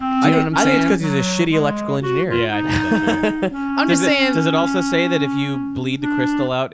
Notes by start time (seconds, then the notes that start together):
0.00 C4
0.50 C#4
0.98 F#3
1.49 G#3
2.00 F#4
2.27 F4
2.48 D#4
3.50 C#4
5.99 D4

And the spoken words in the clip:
I know think, what I'm saying? I think it's because he's a shitty electrical engineer. Yeah, I think that's it. I'm does just it, saying. Does it also say that if you bleed the crystal out,